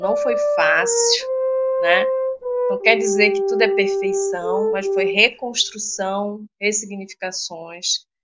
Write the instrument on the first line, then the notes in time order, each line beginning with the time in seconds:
horn
0.00 D5
0.78 A#4
1.19 C5
2.41 B4
2.79 G4
4.41 A4
4.80 G4